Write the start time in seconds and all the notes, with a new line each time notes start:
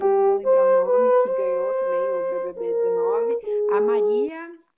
0.00 G4
0.43 C5
0.85 B4
1.26 C5
2.56 A#4
3.43 G#4